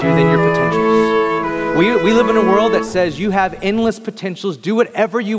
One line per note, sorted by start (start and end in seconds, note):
0.00 0.70 E3
0.00 2.90 E4
0.00 0.70 G#4
0.00 0.36 E5
0.36 0.72 D5
0.70 1.42 A3
0.70 1.43 A4
0.70 1.43 C#5
1.42 2.14 G#3
1.42 2.15 B4
1.42 2.52 B4
2.15 2.87 A3
2.15 2.89 C#5
2.52 2.88 A4